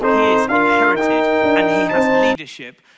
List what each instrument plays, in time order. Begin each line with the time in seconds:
0.00 tuba C4, trombone D#4, horn A4, trumpet C5
0.47 tuba D4, trombone F4, horn A#4, trumpet F5
0.94 tuba D#4, trombone D#4, trumpet G5
1.42 tuba D4
1.88 tuba C4, horn C5, trumpet A5